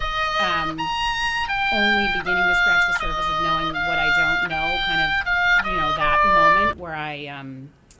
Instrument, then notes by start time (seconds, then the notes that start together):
oboe
0.00 D#5
0.77 A#5
1.48 G5
2.25 F5
2.99 D#5
3.73 F5
4.50 G5
5.25 F5
5.63 D#5
5.99 D5